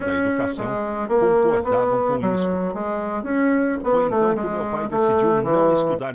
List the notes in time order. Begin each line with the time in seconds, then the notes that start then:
0.00 C#4
0.57 G#3
1.08 A#3
1.63 B3
2.21 F#3
2.74 G#3
3.23 C#4
3.83 B3
4.10 A3
4.35 G#3
4.90 A3
5.43 E3